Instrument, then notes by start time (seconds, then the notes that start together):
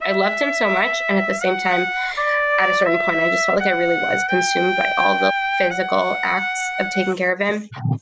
trumpet
0.00 E5
1.41 F#5
2.16 D5
2.85 E5
3.59 F#5
4.29 G5
5.70 F#5